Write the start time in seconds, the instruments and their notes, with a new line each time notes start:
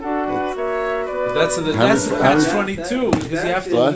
0.00 bassoon D4, clarinet F#4, oboe A4, flute F#5
0.28 oboe B4
0.55 bassoon A#3, oboe C#5, flute E5
1.05 bassoon B3, oboe B4, flute D5
1.60 bassoon F#3, clarinet E4, oboe A#4, flute C#5
1.88 clarinet D4, flute B4
2.16 bassoon B2, oboe F#4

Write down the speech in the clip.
right? But that's the How that's the sp- how many- catch twenty two because you have to What?